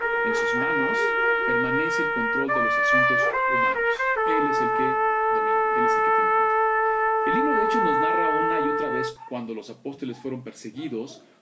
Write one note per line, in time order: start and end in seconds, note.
0.00 2.48 A#4
2.48 3.31 D5
3.32 3.74 C5
3.75 3.95 A#4
3.98 4.16 C5
4.16 9.16 A4